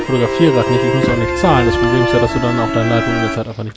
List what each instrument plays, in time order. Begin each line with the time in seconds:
0.00 violin C5 A#5
0.06 cello E4, viola G4
1.16 viola F4, cello F4, violin A5
1.69 violin D5
2.27 cello C#4, viola E4, violin E5
2.81 violin G5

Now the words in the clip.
fotografiere gerade nicht, ich muss auch nicht zahlen. Das Problem ist ja, dass du dann auch dein Lightroom in der Zeit einfach nicht